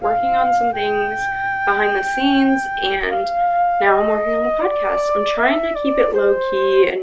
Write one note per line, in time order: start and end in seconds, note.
0.00 0.72 F5
0.72 3.03 G5
3.08 3.85 F5
3.85 4.60 D#5
4.60 5.36 D5
5.36 5.74 E5
5.74 6.13 D5
6.14 6.91 C5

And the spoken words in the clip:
working on some things behind the scenes and now I'm working on the podcast. I'm trying to keep it low key and